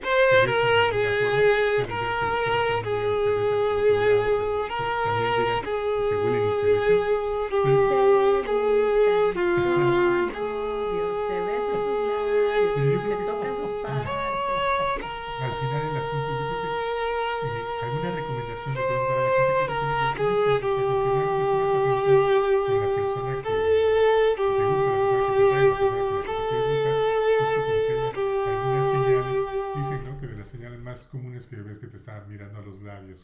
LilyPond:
\new Staff \with { instrumentName = "violin" } { \time 4/4 \tempo 4 = 64 c''8 ais'8 gis'4 ais'4 gis'4~ | gis'4 ais'4 gis'2 | g'4 gis'4 f'4 gis'4~ | gis'2. cis''4 |
ais'1 | c''4 ais'8 gis'8 g'2~ | g'4 a'4 g'2 | a'2 g'2 | }